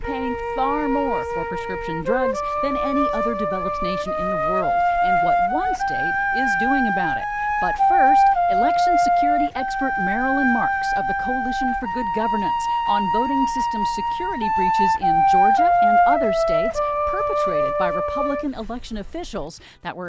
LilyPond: \new Staff \with { instrumentName = "flute" } { \time 4/4 \tempo 4 = 104 ais'2.~ ais'8 c''8 | d''2. dis''4 | f''4. fis''8 g''2~ | g''8 gis''4 g''4 f''4.~ |
f''8 g''2.~ g''8~ | g''8 ais''2.~ ais''8~ | ais''4 a''4 g''4 f''4 | e''4 d''2. | }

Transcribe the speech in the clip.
paying far more for prescription drugs than any other developed nation in the world and what one state is doing about it. But first, election security expert Marilyn Marks of the Coalition for Good Governance on voting system security breaches in Georgia and other states perpetrated by Republican election officials that were